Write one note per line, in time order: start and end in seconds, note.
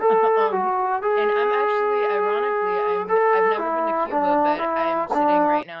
0.00 0.51 A4
0.51 1.02 F#4
1.02 3.07 G#4
3.08 3.58 A4
3.58 4.09 E4
4.10 4.57 D4
4.57 5.09 E4
5.14 5.63 D4